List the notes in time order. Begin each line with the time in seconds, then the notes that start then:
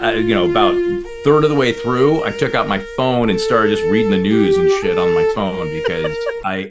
0.00 F4
1.05 A#4
3.23 A4
4.30 G4
4.82 A4
5.36 A#4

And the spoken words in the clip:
I, you know, about third of the way through, I took out my phone and started just reading the news and shit on my phone because I